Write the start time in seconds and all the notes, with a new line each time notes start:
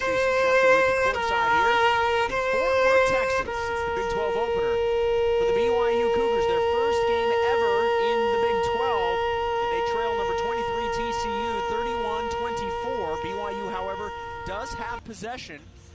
0.00 C5
1.13 A#4
2.30 C5
3.46 A#4